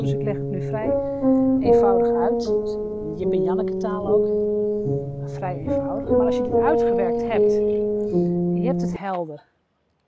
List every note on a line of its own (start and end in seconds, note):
0.00 0.81 C#3
0.84 1.21 C#4
1.21 1.61 C4
1.64 2.45 A#3
2.45 3.22 G#3
3.22 4.03 F#3
4.05 4.85 G#3
4.85 5.66 C#3
5.66 6.06 C#4
6.09 6.49 B3
6.51 7.31 A#3
7.31 8.12 G#3
8.12 8.93 F3